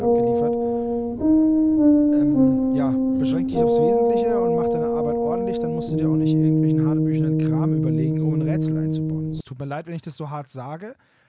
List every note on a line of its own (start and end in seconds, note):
0.00 1.18 A#3
1.20 1.76 D#4
1.76 2.34 D4
2.34 3.51 C4
3.54 5.87 A#3
5.87 9.40 D#3